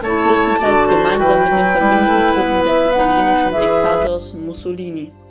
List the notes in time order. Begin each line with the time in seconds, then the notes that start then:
0.00 A3 C#5 A5
0.06 E4
0.59 D3 F#4 D5
0.87 C5
1.17 E3 B4 G5
1.50 F#3
1.74 G3 E4
2.05 A3
2.33 B3 F#5
2.66 E5
2.92 D#4 F#5
3.51 E3 G#4 E5